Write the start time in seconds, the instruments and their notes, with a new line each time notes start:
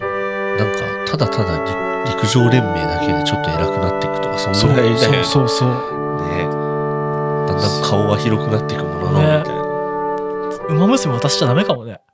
0.00 tuba G3, trombone G4, horn B4, trumpet D5
1.18 trombone C#4, horn A4, trumpet E5
1.76 tuba F#3
2.34 tuba E3, trombone D4, trumpet F#5
2.97 tuba D3
3.52 tuba G3, horn B4, trumpet E5
4.70 tuba A3, trombone C#4, horn A4
5.29 trumpet D5
5.87 tuba D3, trombone A3, horn F#4
9.40 tuba F#3, trombone D4, horn A4
10.59 tuba G3, trombone G4, horn B4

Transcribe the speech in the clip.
なんか、ただただ陸陸上連盟だけでちょっと偉くなっていくとか、そんぐらいだよね。そうそうそう。ねだんだん顔は広くなっていくものの、ねみたいな。馬娘渡しちゃダメかもね。